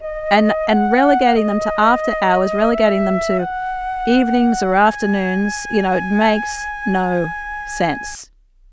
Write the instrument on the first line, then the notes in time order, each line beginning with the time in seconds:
flute
0.00 D#5
0.67 F#5
1.35 D#5
2.71 E5
3.38 F#5
4.79 G#5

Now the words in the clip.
And and relegating them to after hours, relegating them to evenings or afternoons, you know, it makes no sense.